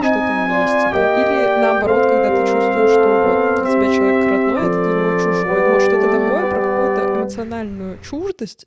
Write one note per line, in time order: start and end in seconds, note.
0.00 0.91 C4
0.00 0.48 D#4
0.00 0.45 D#5
0.00 0.93 G#5
0.48 0.91 F4
0.48 0.93 D5
0.91 1.83 A#3
0.91 1.82 G4
0.91 1.36 D#5
0.91 1.84 G5
1.36 1.81 D5
1.83 2.27 A3
1.83 5.46 C4
1.83 2.31 C5
1.83 3.64 F5
2.27 2.73 G3
2.27 2.75 A#4
2.75 3.21 A3
2.75 3.65 A4
3.21 3.64 B3
3.64 4.55 C4
3.64 4.56 G4
3.64 4.55 E5
4.55 5.48 F3
4.55 5.48 A4
4.55 7.28 D5
5.46 7.30 G3
5.46 5.90 B3
5.46 7.30 G4
5.90 6.36 A3
6.39 7.30 B3